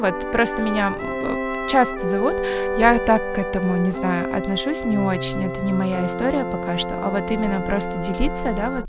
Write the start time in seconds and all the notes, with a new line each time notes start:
0.00 B3 D4 G4 D5
0.98 C4 E5
1.96 G3 B3 D5
3.93 C4 E5
4.89 C3
5.90 F3 A4 F5